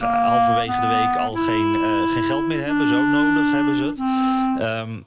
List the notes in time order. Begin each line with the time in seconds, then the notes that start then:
0.01 A#3
0.66 B3
1.32 E4
2.65 D4
3.96 C4